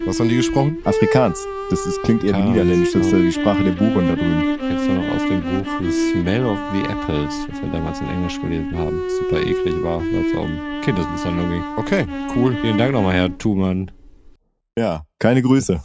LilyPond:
\new Staff \with { instrumentName = "viola" } { \time 4/4 \tempo 4 = 144 e'2 a'4 g'4~ | g'2 f'4 e'4 | d'4 c'4 d'4 c'4 | d'4 c'8 d'8 e'4 d'4~ |
d'2 cis'2~ | cis'4 fis'2. | e'4 d'2.~ | d'4 cis'4 d'4 cis'4 | }